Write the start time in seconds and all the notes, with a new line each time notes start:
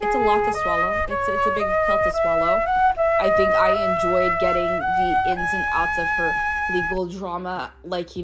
0.00 G#4
0.54 D#5
1.09 C#5
1.59 D#5
2.12 E5
2.65 F#5
2.96 E5
3.21 D#5
3.74 E5
4.80 F#5
5.35 G#5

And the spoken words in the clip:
it's a lot to swallow it's it's a big pill to swallow i think i enjoyed getting the ins and outs of her legal drama like you